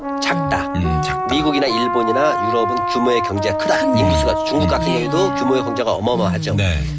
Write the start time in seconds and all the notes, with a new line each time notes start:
0.00 C#4
0.83 F#4
1.68 F4
3.34 D#4
5.02 C#4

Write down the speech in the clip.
작다. 음, 작다. 미국이나 일본이나 유럽은 규모의 경제가 크다. 인구수가 중국 같은 예, 경우에도 예. 규모의 경제가 어마어마하죠. 네.